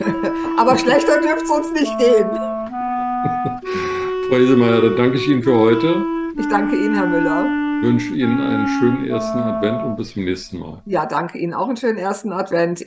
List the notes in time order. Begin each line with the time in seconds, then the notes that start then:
0.00 E4
1.81 A3
2.69 B3
3.62 F#4
5.41 E4
6.34 D4
8.17 C#4
9.07 A3